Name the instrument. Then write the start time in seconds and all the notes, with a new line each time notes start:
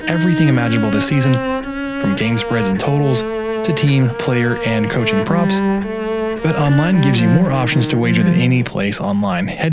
cello
0.00 D#4
0.55 C#4
1.10 C4
1.63 C#4
2.20 A#3
2.77 A3
3.89 A#3
4.98 A3
5.26 G3
5.82 A3
6.37 A#3
6.67 D4
6.93 G3
7.17 F3
7.47 D#3
8.02 F3